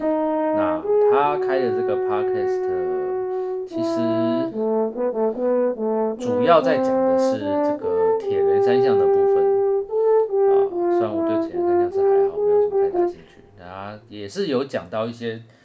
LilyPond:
\new Staff \with { instrumentName = "horn" } { \time 4/4 \tempo 4 = 146 dis'2 gis'4 fis'4~ | fis'1~ | fis'4 e'2 a4 | b8 a8 b4 a4 b4 |
c'2 d'4 a'4 | g'1 | a'4 g'4 f'4 e'4 | f'4 g'4 gis'4 g'8 f'8 | }